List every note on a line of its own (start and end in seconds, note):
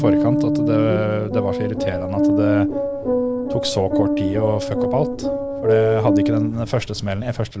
0.00 0.86 D4
0.88 1.30 F#3
1.30 1.73 B3
1.76 2.15 C#4
2.15 2.69 D4
2.71 3.04 C#4
3.05 3.46 B3
3.46 3.89 C#4
3.89 4.33 D4
4.34 4.74 C#4
4.74 5.17 B3
5.22 5.63 C#4
5.63 6.04 A3
6.04 6.47 D4